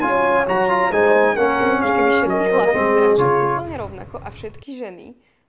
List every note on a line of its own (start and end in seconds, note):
0.00 0.46 C#4
0.00 0.46 F4
0.00 0.91 C#5
0.00 0.45 G#5
0.46 0.90 F#3
0.46 0.69 F#4
0.46 0.92 A#5
0.69 0.91 F4
0.90 1.35 G#3
0.90 1.37 D#4
0.90 1.34 C5
0.90 1.36 G#5
1.34 1.60 A#3
1.34 2.49 C#4
1.34 1.80 A#4
1.34 1.81 F#5
1.60 1.82 C4
1.80 2.25 C#4
1.80 2.25 G#4
1.80 2.26 F5
2.25 2.70 F#3
2.25 2.71 A#4
2.25 3.17 D#5
2.50 2.61 C4
2.63 2.73 A#3
2.71 3.17 G#3
2.71 3.18 C4
2.71 3.61 G#4
3.17 3.62 C#3
3.17 3.63 F4
3.17 3.62 C#5